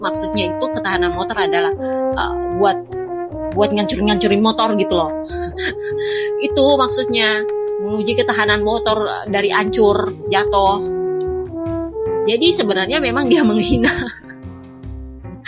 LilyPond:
\new Staff \with { instrumentName = "horn" } { \time 4/4 \tempo 4 = 136 dis'2 f'4 g'4 | c'4 f'4. fis'8 f'8 dis'8 | cis'8 dis'8 f'4 dis'2 | f'8 fis'8 gis'2.~ |
gis'1~ | gis'4 fis'2 gis'4 | fis'2 e'4 a'4 | gis'8 fis'8 f'2. | }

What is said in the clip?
maksudnya itu ketahanan motor adalah uh, buat buat ngancurin-ngancurin motor gitu loh itu maksudnya menguji ketahanan motor dari ancur jatuh. Jadi sebenarnya memang dia menghina.